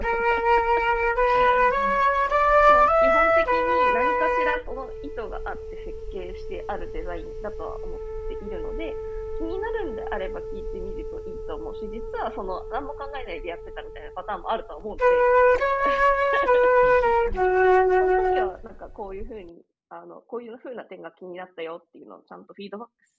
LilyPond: \new Staff \with { instrumentName = "flute" } { \time 4/4 \tempo 4 = 104 ais'2 b'4 cis''4 | d''4 e''4 b'2 | a'1~ | a'1~ |
a'1~ | a'1~ | a'2 b'4 cis''4~ | cis''8 b'4 ais'8 fis'2 | }